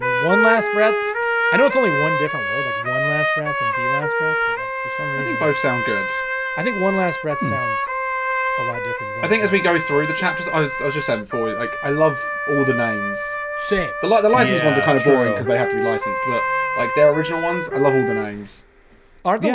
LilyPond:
\new Staff \with { instrumentName = "trumpet" } { \time 4/4 \tempo 4 = 105 b'8 ais'8 gis'4 ais'4 c''4 | cis''4 dis''4 cis''8 c''8 ais'4 | c''1~ | c''8. cis''4 c''4. b'8 c''16~ |
c''2.~ c''8. d''16~ | d''1~ | d''4 dis''2 g'4 | c''2 b'4 g'4 | }